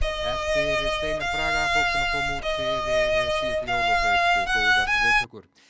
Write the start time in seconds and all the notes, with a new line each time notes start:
0.01 D#5
1.20 F5
2.42 D#5
3.67 F5
4.46 F#5
4.86 G#5